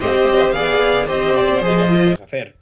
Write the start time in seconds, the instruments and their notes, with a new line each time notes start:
0.00 cello C4, viola G4, violin C5 D#5
0.51 cello B3, viola G#4, violin D5 F5
1.06 cello C4, viola G4, violin C5 D#5
1.35 violin D5
1.61 cello F3, viola G#4, violin D#5
1.89 viola F4